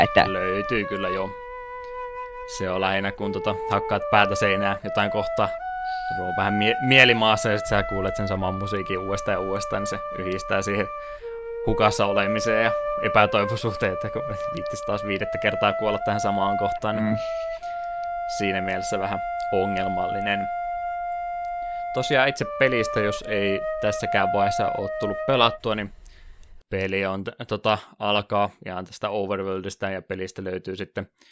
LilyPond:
\new Staff \with { instrumentName = "flute" } { \time 4/4 \tempo 4 = 75 d''4 cis''8 b'2~ b'8 | a'4 d''4 e''4 fis''4~ | fis''4 e''4. d''4.~ | d''2 ais'4 d''4~ |
d''8 c''8 d''2 e''4 | f''4 e''4 f''2~ | f''1 | d''4 dis''4 f''4 dis''4 | }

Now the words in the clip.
Että... Löytyy kyllä jo. Se on lähinnä, kun tota, hakkaat päätä seinää jotain kohtaa, on vähän mie- mielimaassa ja sitten sä kuulet sen saman musiikin uudestaan ja uudestaan, niin se yhdistää siihen hukassa olemiseen ja epätoivoisuuteen, että kun viittisi taas viidettä kertaa kuolla tähän samaan kohtaan, niin mm. siinä mielessä vähän ongelmallinen. Tosiaan itse pelistä, jos ei tässäkään vaiheessa ole tullut pelattua, niin peli on, tota, alkaa ihan tästä Overworldista ja pelistä löytyy sitten